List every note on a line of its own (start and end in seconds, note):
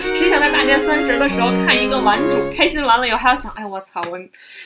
0.00 0.43 D#4
0.00 0.41 F#4
0.00 0.42 A#4
0.00 0.43 F#5
0.41 0.85 C4
0.41 0.84 D#4
0.41 1.27 G#4
0.41 0.64 G#5
0.64 0.81 F#5
0.81 1.27 C#4
0.81 1.69 C#4
0.81 1.24 F5
1.27 1.70 F#3
1.27 1.71 A#4
1.27 2.12 D#5
1.69 2.13 G#3
1.69 2.12 C4
1.69 1.92 G#4
1.95 2.12 F#4
2.12 2.55 C#3
2.12 2.56 G#3
2.12 2.55 F4
2.12 2.55 C#5